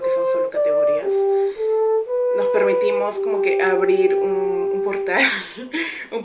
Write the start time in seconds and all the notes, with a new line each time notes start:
0.00 C5
0.53 D5
1.02 G4
1.56 A4
2.06 B4
3.13 G4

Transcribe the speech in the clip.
que son solo categorías, nos permitimos como que abrir un, portal, un